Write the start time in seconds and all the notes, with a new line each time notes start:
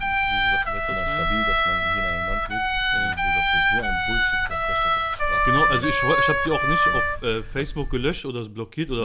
0.00 G5
0.65 E5
2.49 F#5
3.16 G5
3.82 F#5
4.49 E5
5.19 D5
5.81 C#5
6.50 D5